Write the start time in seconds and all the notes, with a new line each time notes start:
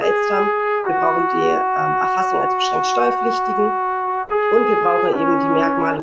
0.00 G#4
0.85 F#4
4.30 G#4
5.14 C#4